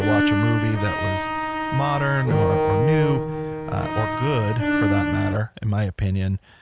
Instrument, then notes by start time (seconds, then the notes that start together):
double bass
0.00 D4
0.74 D#4
2.29 D#3
3.83 D#4
4.58 D4